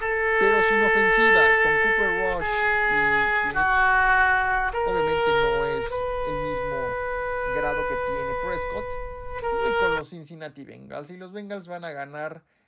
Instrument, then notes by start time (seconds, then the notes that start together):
oboe
0.00 A4
2.40 G#4
3.54 F#4
4.73 A#4
5.90 B4
9.42 A#4